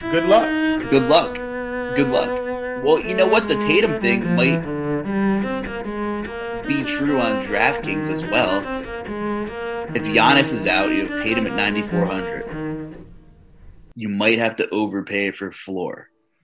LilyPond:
\new Staff \with { instrumentName = "cello" } { \time 4/4 \tempo 4 = 149 e'4 dis'4 ais4 b4~ | b2.~ b8 a8~ | a8 gis4 a8 g8 f8 e8 d8~ | d8 g4 c'8 ais8 gis4 ais8~ |
ais8 dis'8 d'8 c'4 ais4 dis8~ | dis8 dis'8 d'8 c'8 ais8 gis4 ais8~ | ais8 dis2 dis'4 d'8 | c'8 ais8 gis8 f8 ais4 dis4 | }